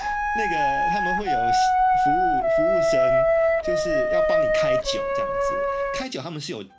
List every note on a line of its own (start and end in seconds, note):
0.00 1.20 G#5
1.24 2.42 F#5
2.42 3.62 E5
3.62 4.82 D#5
4.83 6.03 C#5